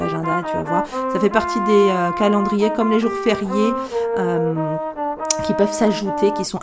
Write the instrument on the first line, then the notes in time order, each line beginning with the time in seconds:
trombone
0.00 G4
0.23 F4
0.43 D#4
0.66 D4
0.90 C4
1.30 F4
2.60 D#4
2.79 F4
3.01 G4
3.47 C4
3.90 A#3
4.54 D#4
4.95 D4
5.19 D#4
6.04 D4